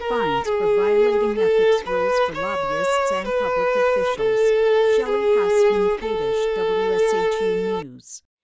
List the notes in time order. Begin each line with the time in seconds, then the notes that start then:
0.00 A#4
0.45 G#4
1.36 A4
1.85 B4
2.34 C#5
3.24 B4
4.17 A4
5.06 G#4
6.01 A4